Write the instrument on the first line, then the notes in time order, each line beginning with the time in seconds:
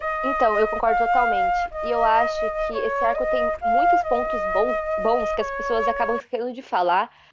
flute
0.00 D#5
0.85 F5
1.71 D#5
2.73 C#5
3.14 D#5
3.61 F5
4.03 D#5
5.38 C#5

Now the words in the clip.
Então, eu concordo totalmente. E eu acho que esse arco tem muitos pontos bom, bons que as pessoas acabam esquecendo de falar,